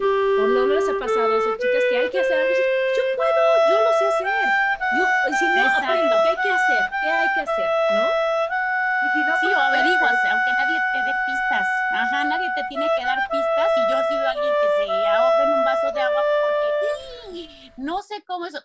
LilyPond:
\new Staff \with { instrumentName = "clarinet" } { \time 4/4 \tempo 4 = 113 g'2 a'4 b'4 | c''2 e''2 | g''4 fis''4 g''4 e''4 | fis''4 g''4 e''2 |
fis''1~ | fis''1 | e''8 fis''16 g''16 e''2 d''4 | e''2 d''2 | }